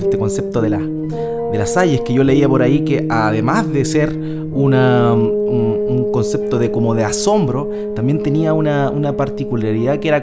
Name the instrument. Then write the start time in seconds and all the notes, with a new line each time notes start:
tuba
0.00 G3
0.54 D#3
1.11 A#3
2.25 D#3
4.53 G#3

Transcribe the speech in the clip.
este concepto de, de las ayes que yo leía por ahí, que además de ser una, un, concepto de como de asombro, también tenía una, una particularidad que era